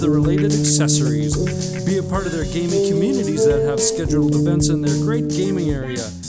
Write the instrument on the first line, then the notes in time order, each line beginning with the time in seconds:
tuba
0.00 D3
1.37 F#3
2.69 G3
3.35 A3
4.08 D3